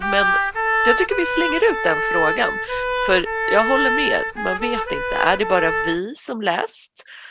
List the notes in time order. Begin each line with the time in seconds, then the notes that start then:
0.00 G4
0.54 A4
1.09 B4
1.63 A4
2.68 B4
3.24 A4
4.35 G#4
4.59 A4
4.86 B4
5.41 A4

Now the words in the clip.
Men jag tycker vi slänger ut den frågan. För jag håller med, man vet inte. Är det bara vi som läst